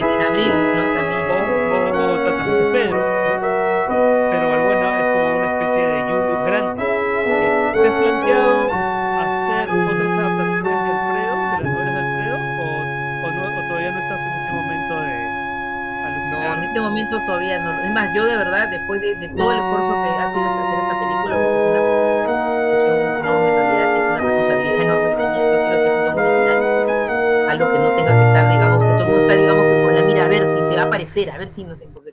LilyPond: <<
  \new Staff \with { instrumentName = "trumpet" } { \time 4/4 \tempo 4 = 62 e''2 fis''4 dis''8 e''8 | dis''2. e''4 | fis''8 gis''8 a''4 gis''4 a''4 | gis''1~ |
gis''1 | ais''2 gis''4 fis''4 | f''4 dis''4 fis''4 f''8 fis''16 gis''16 | fis''8 f''4~ f''16 dis''2~ dis''16 | }
  \new Staff \with { instrumentName = "horn" } { \time 4/4 b'4 cis''2 b'8 ais'8 | b'2. gis'4 | a'8 b'8 cis''2.~ | cis''1~ |
cis''1~ | cis''2 b'4 ais'4~ | ais'8 gis'8 fis'8 gis'8 ais'4 b'4 | ais'4. gis'8 g'2 | }
  \new Staff \with { instrumentName = "trombone" } { \time 4/4 gis'2 cis'4 fis'4~ | fis'2. e'8 d'8 | cis'4 fis'4 gis'4 fis'4 | f'1~ |
f'1 | fis'4 f'4 dis'2 | d'4 dis'2.~ | dis'8 c'8 d'4 ais2 | }
  \new Staff \with { instrumentName = "tuba" } { \time 4/4 e'8 dis'8 cis'8 b8 ais8 gis8 fis4 | b2. cis'8 b8 | a8 gis8 fis4 f4 fis4 | cis2. cis'4~ |
cis'1 | fis2 gis4 ais4~ | ais4 b4 ais4 gis4 | ais4 ais,4 dis2 | }
>>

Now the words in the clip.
en abril, ¿no? También. O, o tantas veces Pedro, ¿no? Pero Balbuena es como una especie de Julius grande. Eh, ¿Te has planteado hacer otras adaptaciones de Alfredo, de las novelas de Alfredo, o, o no, o todavía no estás en ese momento de alucinar? No, en este momento todavía no. Es más, yo de verdad, después de, de todo el esfuerzo que ha sido esta- hacer esta película, porque es una presión enorme en realidad y es una responsabilidad enorme que tenía, yo quiero hacer un guion original después, ¿no? Algo que no tenga que estar, digamos, que todo el mundo está, digamos, que con la mira a ver si se va a aparecer, a ver si, no sé, porque